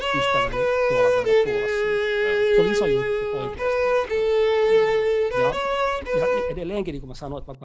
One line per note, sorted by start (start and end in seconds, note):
0.00 0.49 C#5
0.52 1.24 B4
1.24 1.46 A4
1.46 3.55 G#4
3.58 4.07 B4
4.09 5.30 A4
5.30 5.52 B4
5.52 6.01 C#5
6.05 6.54 B4